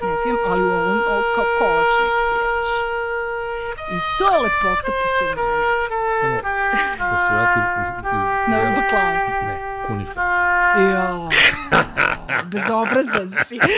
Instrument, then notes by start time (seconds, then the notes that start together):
oboe
0.00 A#4
3.76 D#5
4.31 D5
4.83 C5
5.36 A#4
5.89 A4
6.42 G4
6.98 F4
8.03 G4
10.15 F4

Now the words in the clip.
ne pijem, ali u ovom, ovo, kao kolač neki da jedeš. I to je lepota putovanja. Samo da se vratim iz, iz Na dela... baklave. Ne, kunife. Ja, bezobrazan si,